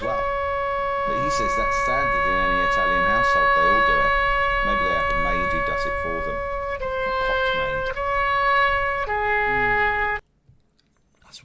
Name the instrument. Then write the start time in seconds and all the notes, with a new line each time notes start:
oboe
0.00 C#5
6.80 C5
7.95 C#5
9.07 G#4